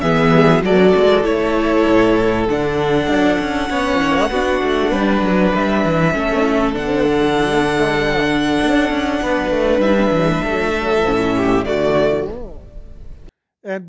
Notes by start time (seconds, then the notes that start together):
0.00 E3 B3 G#4 E5
0.62 F#3 F#4 A4 D5
0.95 G#3
1.23 A3 E4 C#5
1.87 A2
2.48 D3 D4 F#5
3.07 D4
3.39 C#4
3.68 B3 C#4 C#5
4.01 A#3
4.30 B3 D4 F#4
4.63 A3
4.91 G3 B4
5.21 F#3
5.55 G3 E5
5.84 E3
6.12 A3 C#4 A4
6.72 D3 D4 F#5
8.61 D4
8.89 C#4
9.22 B3 B4
9.50 A3
9.79 G3 E5
10.11 E3
10.44 A3 A4
11.03 A2 C#4
11.35 G4
11.65 D3 A3 F#4 D5